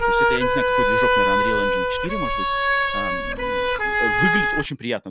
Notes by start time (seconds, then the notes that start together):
0.00 A#4
0.39 B4
2.09 C#5
3.37 B4
3.78 G#4